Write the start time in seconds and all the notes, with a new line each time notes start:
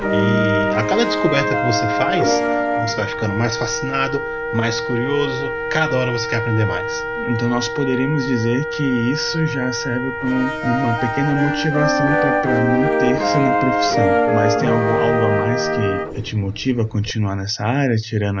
0.00 G3 D#4 A#4 D#5
0.72 G#3 C5
1.50 F5
2.20 A#3 D4 A#4
2.89 D#3 D#4 G5
10.26 D#4
10.60 F5
10.96 G5
11.35 D4
11.70 C4 D4 D5
12.09 B3
12.44 C4 D#4 G4
12.81 A#3
13.18 G#3 C5 F5
13.93 A#3 D4 A#4
14.27 G#4
14.61 D#3 A#3 G4 D#5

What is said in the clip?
E a cada descoberta que você faz, você vai ficando mais fascinado, mais curioso, cada hora você quer aprender mais. Então nós poderíamos dizer que isso já serve como uma pequena motivação para manter-se na profissão. Mas tem algo, algo a mais que, que te motiva a continuar nessa área, tirando